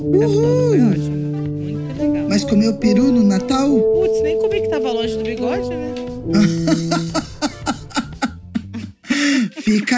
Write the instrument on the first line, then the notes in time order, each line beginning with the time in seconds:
tuba
0.00 D3
1.98 D4
2.38 C#4
2.82 B3
3.68 A3
5.37 B3
6.25 E3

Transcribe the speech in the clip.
Uhul. Foi ótimo. Muito legal. Mas comeu peru no Natal? Putz, nem comi que tava longe do bigode, né? Fica